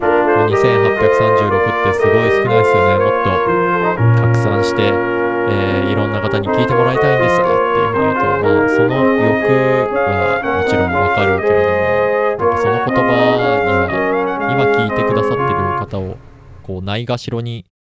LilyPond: <<
  \new Staff \with { instrumentName = "trumpet" } { \time 4/4 \tempo 4 = 121 ais'8 c''8 dis''2 d''4 | dis''4 f''4 cis''4 c''4 | ais'1~ | ais'4 c''8 cis''8 dis''4 cis''4 |
c''4 ais'4 dis''2 | f''4 fis''4 f''4 dis''4~ | dis''4 cis''4 dis''4 f''4 | dis''8 f''16 fis''16 f''4 dis''8 cis''4. | }
  \new Staff \with { instrumentName = "horn" } { \time 4/4 f'4 ais'4 c''4 ais'4~ | ais'4 c''4. ais'4 a'8 | f'1~ | f'8 g'8 a'8 ais'8 c''4. ais'8~ |
ais'8 gis'4 g'8 gis'4 c''4 | cis''8 c''8 ais'4 gis'8 ais'8 c''4~ | c''4 ais'4 gis'2 | ais'4 gis'2. | }
  \new Staff \with { instrumentName = "trombone" } { \time 4/4 d'4 g'4 f'2 | g'4 f'2~ f'8. dis'16 | cis'1~ | cis'4 dis'8 f'8 fis'8 f'4. |
dis'8 f'8 ais4 c'8 dis'8 gis'4~ | gis'4 cis'8 dis'8 f'8 g'8 gis'4~ | gis'4 f'8 fis'8 f'8 dis'8 cis'8 c'8 | cis'2 c'4 f'4 | }
  \new Staff \with { instrumentName = "tuba" } { \time 4/4 ais8 a8 g4 a4 ais4 | a8 g8 a4 ais4 f4 | ais,4 ais2~ ais8 c'8 | cis'4 c'8 ais8 a8 f8 ais4 |
c'8 cis'8 dis'4 c'4 gis4 | cis'4 ais8 c'8 cis'4 gis4~ | gis4 ais4 c'4 cis'4 | fis4 gis2 cis4 | }
>>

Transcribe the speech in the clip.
こう2836ってすごい少ないですよね。もっと拡散して、えー、いろんな方に聞いてもらいたいんですっていうふうに言うとまあその欲はもちろんわかるけれどもなんかその言葉には今聞いてくださってる方をこうないがしろに